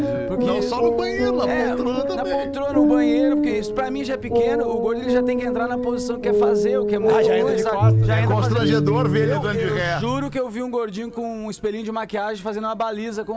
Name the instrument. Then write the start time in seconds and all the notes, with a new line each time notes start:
tuba
0.00 C#4
0.35 B3
0.78 A#3
1.17 B3
1.93 C#4
2.72 D4
3.47 G#3
4.30 A#3
5.04 B3
6.22 G#3
7.00 A3
7.80 A2
8.57 D3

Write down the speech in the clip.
Porque... Não só no banheiro, na É, poltrona também. Na poltrona, no banheiro, porque isso pra mim já é pequeno, o gordo ele já tem que entrar na posição que quer fazer, o que é muito Ah, já ruim, entra de Já É constrangedor ver ele Eu, andando de eu ré. juro que eu vi um gordinho com um espelhinho de maquiagem fazendo uma baliza com